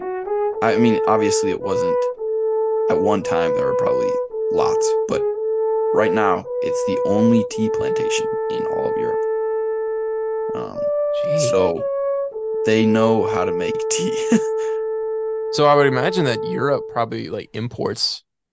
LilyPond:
\new Staff \with { instrumentName = "horn" } { \time 4/4 \tempo 4 = 112 fis'8 gis'8 a'2 b'4 | a'2 b'2 | a'4. gis'8 a'2 | b'2 a'2~ |
a'1 | d''2 cis''4 a'4~ | a'1~ | a'1 | }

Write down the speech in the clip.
I mean, obviously, it wasn't at one time there were probably lots, but right now it's the only tea plantation in all of Europe. Um, Jeez. so they know how to make tea. so I would imagine that Europe probably like imports